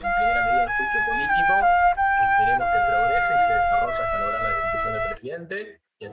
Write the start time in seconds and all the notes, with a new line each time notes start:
0.02 F5
0.66 G#5
1.29 G5
1.61 F5
1.96 G5
2.59 F5
3.86 E5